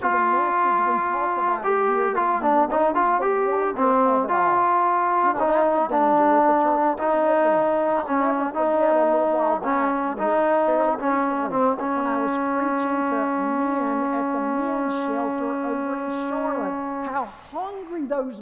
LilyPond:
\new Staff \with { instrumentName = "trombone" } { \time 4/4 \tempo 4 = 112 f'2. g'4 | f'8 d'8 dis'8 f'8 g'4 c'4 | f'2 dis'4 d'4~ | d'4 dis'2 cis'4 |
dis'2 cis'4 dis'4~ | dis'8 cis'4 c'8 cis'2~ | cis'1~ | cis'1 | }